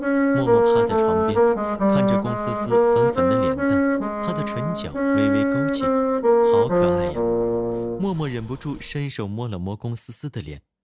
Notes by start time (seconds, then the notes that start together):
0.00 C#4
0.45 A#3
0.88 A3
1.34 A#3
1.55 G#3
1.78 G3
2.23 G#3
2.69 A#3
3.14 C4
3.56 C#4
3.99 G#3
4.93 C#4
5.79 C4
6.22 A#3
6.68 F3
7.13 A#2